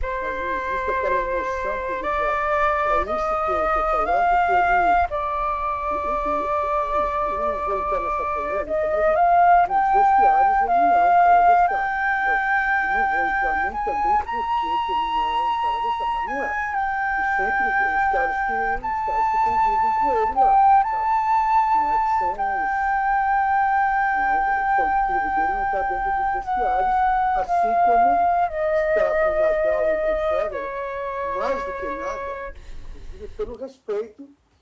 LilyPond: \new Staff \with { instrumentName = "flute" } { \time 4/4 \tempo 4 = 59 c''2 d''4 dis''4 | f''4 d''2.~ | d''8 dis''8 f''8 g''4 f''4 g''8~ | g''4. gis''8 ais''2 |
gis''8 g''2 a''4. | g''8 a''4. g''2~ | g''2 fis''4 f''4 | dis''2 cis''2 | }